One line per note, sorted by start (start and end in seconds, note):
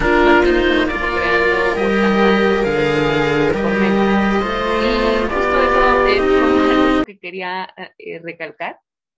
0.00 1.75 A#3
0.00 0.43 D4
0.00 0.88 F4
0.00 0.44 A#4
0.44 0.89 D#4
0.44 0.87 C5
0.87 1.76 F4
0.87 4.40 A#4
0.87 1.76 D5
1.75 2.63 G3
1.75 2.64 G4
1.75 2.64 D#5
2.64 3.53 D3
2.64 3.52 G#4
2.64 3.52 F5
3.53 4.41 G3
3.53 4.42 G4
3.53 5.29 D#5
4.40 5.30 A3
4.40 6.17 F4
4.40 5.28 C5
5.29 6.16 B3
5.29 7.04 G4
5.29 6.16 D5
6.16 7.04 C4
6.16 7.04 D#4
6.16 7.04 D#5